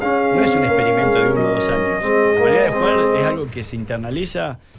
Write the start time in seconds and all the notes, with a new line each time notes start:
0.00 C#4 G#4 F5
0.33 C4
0.67 A#3 A#4
1.01 G#3
1.35 F#3 D#5
2.01 G#3 C4 G#4
2.38 A#3
2.73 C4